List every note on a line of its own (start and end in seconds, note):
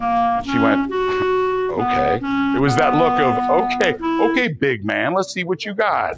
0.00 0.44 A#3
0.45 0.88 C#4
0.88 1.74 F#4
1.74 2.18 B3
2.19 2.63 C#4
2.64 3.96 B3
3.99 4.41 E4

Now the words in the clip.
And she went, okay. It was that look of, okay, okay, big man, let's see what you got.